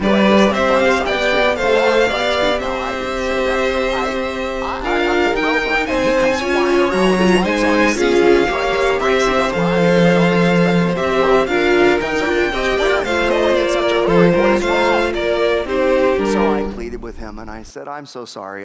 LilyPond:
<<
  \new Staff \with { instrumentName = "violin" } { \time 4/4 \tempo 4 = 115 d''4 e''8 f''8 g''4 f''4~ | f''4 e''2.~ | e''4~ e''16 f''4 g''4 gis''8.~ | gis''4~ gis''16 ais''4 gis''4 f''8.~ |
f''4~ f''16 e''4 f''4.~ f''16~ | f''4 e''4 f''4 g''4~ | g''4 f''8 dis''8 d''4 c''4 | f''4 d''4 c''4 ais'4 | }
  \new Staff \with { instrumentName = "violin" } { \time 4/4 b'4 c''4 d''4 c''4 | d''4 c''2.~ | c''4~ c''16 ais'2 c''8.~ | c''16 cis''2 c''4 gis'8.~ |
gis'16 cis''4 c''2~ c''8.~ | c''2 ais'2 | dis''8 d''8 c''4. ais'8 a'8 ais'8 | c''4 ais'4 g'2 | }
  \new Staff \with { instrumentName = "viola" } { \time 4/4 g'2. a'4 | g'1~ | g'4~ g'16 f'4 dis'4.~ dis'16~ | dis'16 f'4 fis'8 f'8 dis'4 f'8.~ |
f'16 g'2 a'4.~ a'16~ | a'4 g'4 f'4 dis'8 f'8 | g'4 f'2.~ | f'2 dis'4 d'4 | }
  \new Staff \with { instrumentName = "cello" } { \time 4/4 g4 c'4 b4 a4 | b4 c'2.~ | c'4~ c'16 d'4 dis'4 c'8.~ | c'16 cis'4 fis4 gis4 cis'8.~ |
cis'16 ais4 c'4 f4.~ f16~ | f4 c'4 d'4 dis'8 d'8 | c'8 ais8 a4 ais4 f8 g8 | a4 ais4 c'4 g4 | }
>>